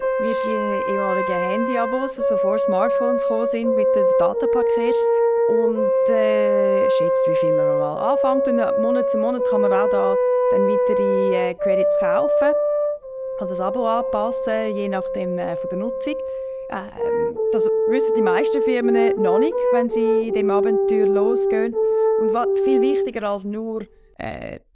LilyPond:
\new Staff \with { instrumentName = "horn" } { \time 4/4 \tempo 4 = 83 c''2. cis''4~ | cis''4 c''4 ais'2 | c''2. cis''4~ | cis''4 b'2. |
d''2 c''2~ | c''2.~ c''8 ais'8 | a'2 g'8 a'8 b'8 a'8 | g'2 a'4 g'4 | }